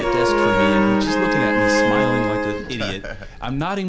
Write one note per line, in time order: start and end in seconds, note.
0.00 0.27 A#3
0.00 0.52 F4
0.00 1.05 A#4
0.00 1.04 C#5
0.27 0.53 G#3
0.52 1.06 G3
0.52 2.61 D#4
1.05 2.63 G#3
1.05 2.62 G#4
1.05 2.64 C5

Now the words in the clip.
uh, desk from me, and he's just looking at me, smiling like an idiot. I'm nodding